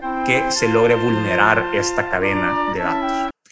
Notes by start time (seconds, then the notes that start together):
0.00 C4 E4 C5 G5
0.54 F4 A5
1.12 F3
1.66 F4
2.20 D4 D5 A#5
2.76 C#4 E4 E5 A5
3.01 G5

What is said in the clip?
que se logre vulnerar esta cadena de datos.